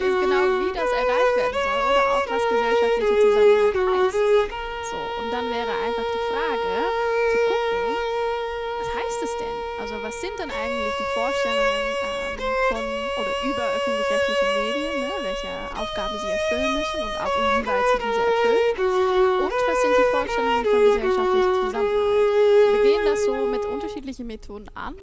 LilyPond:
\new Staff \with { instrumentName = "violin" } { \time 4/4 \tempo 4 = 80 fis'4 b'4 cis''4 ais'4 | gis'4 fis'8 gis'8 ais'2~ | ais'1~ | ais'2 cis''2~ |
cis''8 c''8 cis''2.~ | cis''4 dis''2 cis''8 b'8 | ais'4 fis'4 b'4 ais'8 gis'8 | fis'4 gis'2. | }